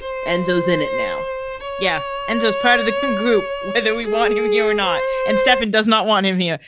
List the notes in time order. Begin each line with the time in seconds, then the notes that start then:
0.00 C5
1.60 C#5
4.05 G#4
4.82 C5